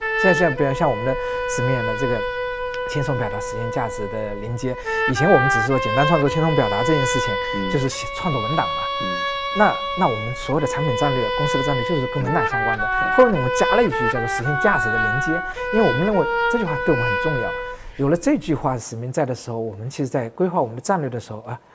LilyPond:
\new Staff \with { instrumentName = "oboe" } { \time 4/4 \tempo 4 = 108 a'4 b'2.~ | b'1~ | b'8. a'8 g'4 c''4 b'8.~ | b'2~ b'16 cis''4.~ cis''16~ |
cis''2. b'4~ | b'2 a'8 g'8 fis'4 | b'4 a'8 g'8 fis'2 | b'4 ais'4 b'2 | }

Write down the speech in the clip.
现在像比如像我们的使命的这个轻松表达实现价值的连接，以前我们只是说简单创作轻松表达这件事情，就是写创作文档嘛。嗯。那那我们所有的产品战略、公司的战略就是跟文档相关的。后面我们加了一句叫做实现价值的连接，因为我们认为这句话对我们很重要。有了这句话使命在的时候，我们其实在规划我们的战略的时候啊，